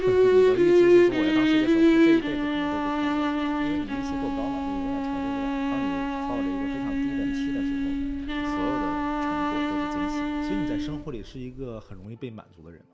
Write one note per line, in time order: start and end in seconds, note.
0.00 0.55 F#4
0.56 1.11 F4
1.11 1.66 D#4
1.66 2.21 E4
2.21 3.87 D4
3.87 8.27 C#4
8.27 11.02 D4